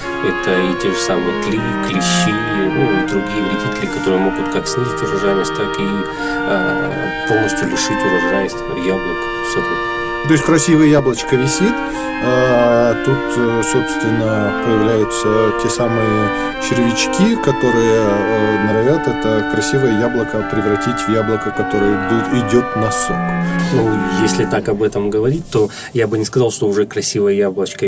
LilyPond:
<<
  \new Staff \with { instrumentName = "oboe" } { \time 4/4 \tempo 4 = 78 cis''2 dis''4. g''8 | f''4. dis''2~ dis''8 | f''4 g''4 a''4 ais''4~ | ais''2~ ais''8 g''4 gis''8~ |
gis''8 f''4 g''4 f''8 dis''8 d''8~ | d''8 g''2 a''4 g''8~ | g''8 fis''2 e''4. | fis''8 e''8 d''4. cis''16 b'16 a'4 | }
  \new Staff \with { instrumentName = "oboe" } { \time 4/4 gis'4 ais'4. gis'4 g'8 | c''4 ais'2.~ | ais'2 c''4 d''4~ | d''2~ d''8 ais'4 c''8~ |
c''4 ais'4. c''4 ais'8~ | ais'8 d''4 c''8 ais'8 a'4.~ | a'2~ a'8 g'4 fis'8~ | fis'2 gis'4 fis'4 | }
  \new Staff \with { instrumentName = "clarinet" } { \time 4/4 f'2 dis'8 ais8 dis'4~ | dis'4 d'4 g'2 | d'4 dis'2 f'4~ | f'2~ f'8 dis'4.~ |
dis'8 f'4 dis'8 d'8 c'4 f'8~ | f'4 d'8 dis'4 e'4.~ | e'8 d'2.~ d'8 | cis'4. b4 cis'16 d'16 cis'4 | }
  \new Staff \with { instrumentName = "cello" } { \time 4/4 cis'8 c'8 ais8 gis8 g8 f8 dis4 | gis4 ais4 dis2 | ais4 dis'8 d'8 c'4 ais4~ | ais2~ ais8 dis'8 cis'8 c'8~ |
c'8 d'4 dis'4 a4 ais8~ | ais8 b4 c'4 cis'4.~ | cis'8 d'2.~ d'8 | ais4 b4 f4 fis4 | }
>>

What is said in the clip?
Это и те же самые тли, клещи, ну, и другие вредители, которые могут как снизить урожайность, так и э, полностью лишить урожая яблок в То есть красивое яблочко висит, а, тут, э, собственно, появляются те самые червячки, которые э, норовят это красивое яблоко превратить в яблоко, которое идет на сок. Ну, если так об этом говорить, то я бы не сказал, что уже красивое яблочко